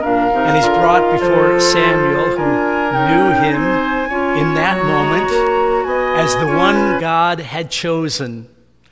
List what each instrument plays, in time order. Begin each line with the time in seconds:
0.00 bassoon A#2, clarinet D4, oboe A#4, flute F5
0.31 bassoon C3, clarinet D#4
0.59 bassoon D3, clarinet F4
0.89 bassoon D#3
1.19 bassoon F3, oboe A4, flute C5
2.36 bassoon D4, oboe A#4, flute G#5
2.91 bassoon C#4, clarinet D#4, flute G5
3.49 bassoon C4, oboe C5, flute G#5
4.09 bassoon C#4, clarinet F4, oboe C#5
4.69 bassoon F#3, clarinet F#4, flute A#5
4.98 bassoon G#3
5.28 bassoon A#3
5.83 bassoon B3, oboe D#5, flute G#5
6.45 bassoon C#4, clarinet F4, oboe C#5
6.73 oboe B4